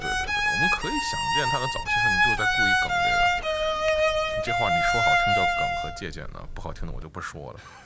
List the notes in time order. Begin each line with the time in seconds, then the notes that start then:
0.00 F#5
0.27 G#5
0.81 A#5
1.85 G#5
2.37 F#5
2.88 F5
3.42 D#5
4.45 F5